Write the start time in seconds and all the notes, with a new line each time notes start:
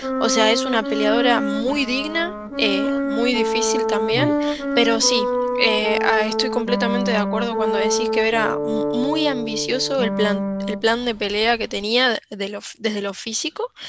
0.00 C4
0.79 C#4
1.66 G#3
2.50 C#4
3.32 A3
4.15 D4
4.57 C#4
4.99 B3
5.81 A3
6.65 G3
7.48 A3
8.31 D3
9.97 G3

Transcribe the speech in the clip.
o sea, es una peleadora muy digna, eh, muy difícil también, pero sí, eh, ah, estoy completamente de acuerdo cuando decís que era muy ambicioso el plan, el plan de pelea que tenía desde lo físico,